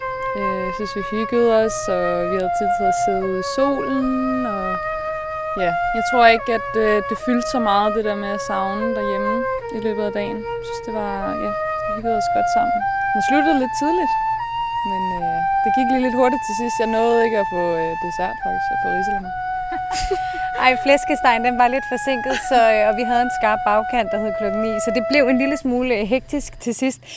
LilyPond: \new Staff \with { instrumentName = "flute" } { \time 4/4 \tempo 4 = 75 c''4 cis''4 dis''4 f''4 | cis''4 dis''2 f''4 | cis''4 dis''4 cis''4 c''4 | ais'2 dis''4 f''4 |
g''4 a''4 ais''4 g''4 | a''2. g''4 | fis''2. gis''4 | fis''2 e''2 | }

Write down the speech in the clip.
Øh, jeg synes, vi hyggede os, og vi havde tid til at sidde ude i solen. Og ja, jeg tror ikke, at øh, det fyldte så meget, det der med at savne derhjemme i løbet af dagen. Jeg synes, det var, ja, vi hyggede os godt sammen. Den sluttede lidt tidligt, men øh, det gik lige lidt hurtigt til sidst. Jeg nåede ikke at få øh, dessert, faktisk, at få risalemmer. Ej, flæskestegen den var lidt forsinket, så, øh, og vi havde en skarp bagkant, der hed klokken 9, så det blev en lille smule øh, hektisk til sidst.